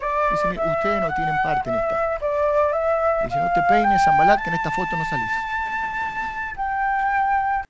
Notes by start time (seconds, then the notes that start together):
0.00 D5
0.56 E5
1.08 F#5
1.64 E5
2.20 D5
2.72 E5
3.30 F5
3.83 G5
4.37 A5
6.56 G5